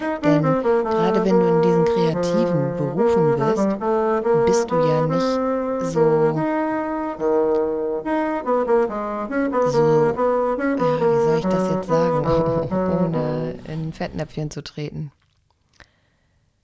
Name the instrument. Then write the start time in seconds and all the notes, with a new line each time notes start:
bassoon
0.00 D#4
0.22 D4
0.42 C4
0.63 A#3
0.83 A3
1.28 A#3
2.12 F3
2.95 A#3
3.38 A3
3.55 G3
3.80 A3
4.23 A#3
4.68 B3
5.08 C4
5.94 A#3
6.34 D#4
7.18 D#3
8.04 D#4
8.44 B3
8.66 A#3
8.88 G#3
9.28 C#4
9.51 B3
9.72 A#3
10.15 B3
10.57 C#4
10.77 B3
10.98 A#3
11.42 F#3
11.88 B3
12.22 E3
12.70 F#3
13.10 B2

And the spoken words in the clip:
Denn gerade wenn du in diesen kreativen Berufen bist, bist du ja nicht so, so, ja, wie soll ich das jetzt sagen, ohne in Fettnäpfchen zu treten.